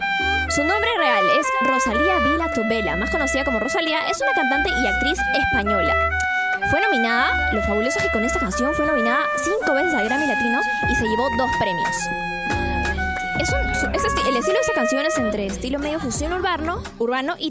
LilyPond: \new Staff \with { instrumentName = "trumpet" } { \time 4/4 \tempo 4 = 125 g''4 e''4 d''4 c''4 | d''4 e''2.~ | e''8. g''4 fis''4 g''4 e''16~ | e''8. fis''4 g''4 fis''4 e''16~ |
e''4.~ e''16 d''2~ d''16 | fis''4 gis''2 ais''4~ | ais''4 gis''2 fis''4~ | fis''4 cis''4 dis''2 | }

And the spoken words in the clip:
Su nombre real es Rosalía Vila Tobela, más conocida como Rosalía, es una cantante y actriz española. Fue nominada, lo fabuloso es que con esta canción fue nominada cinco veces al Grammy Latino y se llevó dos premios. Es un, el estilo de esta canción es entre estilo medio fusión urbano, urbano y